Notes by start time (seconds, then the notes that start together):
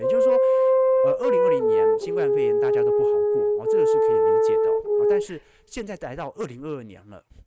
0.00 C5
1.19 B4
1.59 A4
2.01 G#4
3.62 A4
4.84 G#4